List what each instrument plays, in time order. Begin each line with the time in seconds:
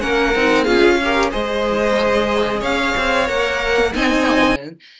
0.00 cello A#3, viola C#4, violin A#4 F#5
0.35 cello C4, viola D#4
0.63 cello C#4, viola F4, violin G#4 F5
1.04 viola G4, violin A#4
1.30 cello G#3, viola G#4, violin C5 D#5
2.59 cello C#4, violin C#5 F5
2.96 cello C4
3.26 cello A#3, viola A#4, violin F#5
3.92 cello C4, viola D#4, violin D#5 G#5